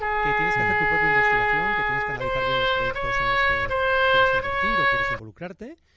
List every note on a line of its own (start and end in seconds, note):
0.00 2.19 G#4
2.19 2.93 C5
2.94 3.68 C#5
3.69 4.42 C5
4.42 5.16 C#5